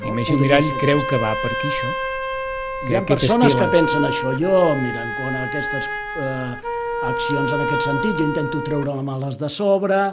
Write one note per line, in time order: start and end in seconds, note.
0.00 3.27 C5
3.27 4.38 A#4
4.41 6.63 G#4
6.63 8.85 A#4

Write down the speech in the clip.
No? I Meixi Mirall creu que va per aquí, això? Que Hi ha persones estil... que pensen això. Jo, mira, quan aquestes eh, accions en aquest sentit, jo intento treure males de sobre...